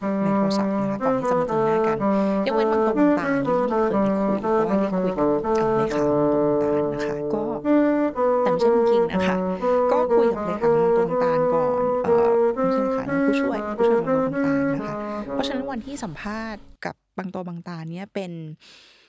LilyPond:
\new Staff \with { instrumentName = "bassoon" } { \time 4/4 \tempo 4 = 122 g2 c'8 b8 a4 | g4 a4 d'8 cis'8 b8 a8 | g4 a8 g8 fis8 d8 a4 | d2.~ d8 d'8~ |
d'8 b4 ais4 fis4 b8~ | b8 ais8 gis8 ais4 b4.~ | b8 ais4 c'4 cis'4 gis8 | ais8 c'8 cis'4 gis4 cis4 | }